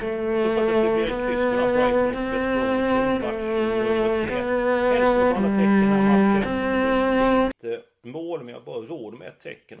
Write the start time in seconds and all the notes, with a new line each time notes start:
0.00 A3
1.08 B3
2.13 C4
3.20 A3
4.29 B3
5.35 G3
6.44 C4